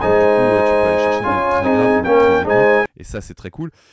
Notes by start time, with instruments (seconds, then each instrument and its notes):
0.00 tuba G#3, trombone D#4, horn C5, trumpet G#5
1.23 tuba C#4, trombone F4, horn C#5
1.62 tuba C4, trombone D#4, horn G#4
2.03 tuba A#3, trombone C#4, horn A#4, trumpet G5
2.44 tuba G#3, trombone D#4, horn C5, trumpet G#5